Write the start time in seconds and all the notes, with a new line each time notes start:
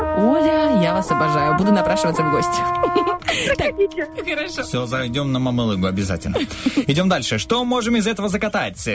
0.00 D#4
1.08 F4
1.61 D#4
2.15 F4
3.18 D#4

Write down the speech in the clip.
Оля, я вас обожаю. Буду напрашиваться в гости. Так, Хорошо. Все, зайдем на мамалыгу обязательно. Идем дальше. Что можем из этого закатать?